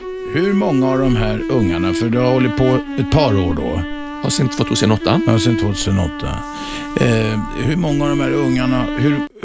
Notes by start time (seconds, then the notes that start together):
0.00 F#4
1.38 E4
2.13 D4
2.84 C#4
3.59 D4
5.00 E4
5.69 D4
7.87 E4
8.56 D4